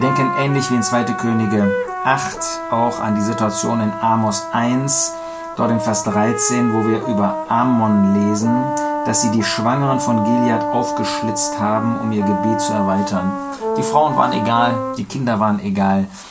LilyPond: \new Staff \with { instrumentName = "trombone" } { \time 4/4 \tempo 4 = 128 f'4 fis'2~ fis'8 b'8 | fis'4 e'2.~ | e'1 | dis'4 gis'2 dis'4 |
e'2 d'2 | e'4 d'2.~ | d'4 cis'4 d'2 | cis'4 a4 d'4 c'4 | }